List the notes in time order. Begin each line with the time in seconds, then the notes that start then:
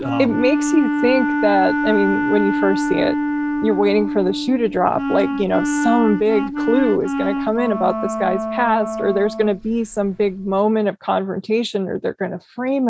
0.00 C#4
0.25 D4
4.92 C#4
5.49 D4
6.23 C#4
6.51 D4
6.99 C#4
7.52 A3